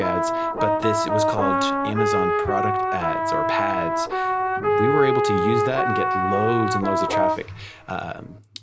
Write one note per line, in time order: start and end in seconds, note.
0.00 0.55 E4
0.58 0.81 D#4
0.81 1.08 E4
1.08 1.36 D#4
1.40 1.94 C#4
1.95 2.46 G#4
2.46 3.00 F#4
3.00 4.09 E4
4.10 4.63 F#4
4.63 5.72 G#4
5.76 6.83 F#4
6.83 7.10 E4
7.11 7.38 D#4